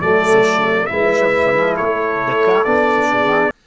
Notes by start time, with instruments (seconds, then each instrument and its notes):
0.00 tuba F#3, trombone A3, horn A4, trumpet D5
0.86 tuba G#3, trombone E4, trumpet E5
0.92 horn B4
1.76 tuba A3, horn A4, trumpet C#5
2.64 tuba B3, trombone D4, trumpet D5
3.10 horn G#4